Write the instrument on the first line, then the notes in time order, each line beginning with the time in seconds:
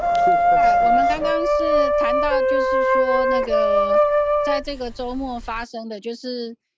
flute
0.00 F5
1.19 D5
2.30 C5
3.48 D5